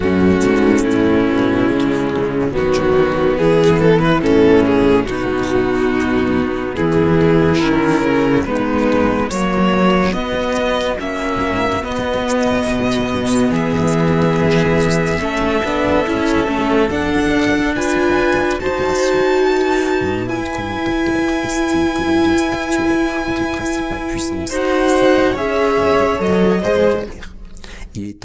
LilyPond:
<<
  \new Staff \with { instrumentName = "violin" } { \time 4/4 \tempo 4 = 71 fis'4 e'2 fis'4 | gis'8 a'16 b'16 a'8 gis'8 fis'2 | gis'4 ais'4 b'4 cis''4 | dis''4 e''4 dis''2 |
e''1 | fis''4 gis''4 a''2 | gis''1~ | gis''4 fis''4 e''4 dis''4 | }
  \new Staff \with { instrumentName = "violin" } { \time 4/4 cis'2. b4~ | b4 cis'4 dis'2 | e'2 dis'4 fis'4~ | fis'1 |
gis'2 a'2~ | a'4 b'4 c''4 b'4~ | b'1~ | b'4 c''4 cis''4. c''8 | }
  \new Staff \with { instrumentName = "viola" } { \time 4/4 a2 gis4 fis4 | e2 b2~ | b4 cis'4 b4 ais4 | b4 cis'4 b2~ |
b2 cis'8 d'8 e'8 cis'8 | d'4 f'4 fis'2 | e'1~ | e'4 fis'4 gis'4 a'8 gis'8 | }
  \new Staff \with { instrumentName = "cello" } { \time 4/4 fis,8 gis,8 a,8 b,8 cis4 dis4 | e4 a,4 b,2 | e4 dis8 cis8 gis4 fis4 | b4 ais4 b4 b,4 |
e2 a8 b8 cis'8 a8 | d'2 dis'2 | e'1~ | e'4 dis'4 cis'4 fis8 gis8 | }
>>